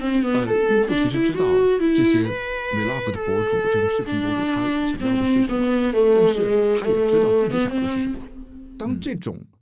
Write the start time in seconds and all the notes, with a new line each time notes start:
0.00 C4
0.22 B3
0.46 A4
0.88 D4
1.13 E4
1.34 F#4
1.79 E4
2.24 B4
3.14 A4
4.05 D4
5.00 C4
5.49 B3
5.93 A3
6.34 G#3
6.84 A3
7.51 B3
7.69 C4